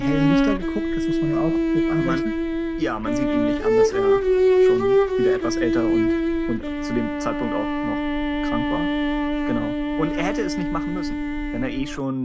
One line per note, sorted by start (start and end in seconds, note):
0.00 0.58 C#4
0.61 3.01 E4
3.05 3.60 D4
3.60 3.90 A4
3.92 4.22 G4
4.22 4.79 F#4
4.79 5.08 G4
5.08 5.38 F#4
5.40 6.60 E4
6.60 12.00 D4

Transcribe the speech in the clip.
hellen Lichter geguckt. Das muss man ihm auch hoch anrechnen. Ja, man sieht ihm nicht an, dass er schon wieder etwas älter und, und zu dem Zeitpunkt auch noch krank war. Genau. Und er hätte es nicht machen müssen, wenn er eh schon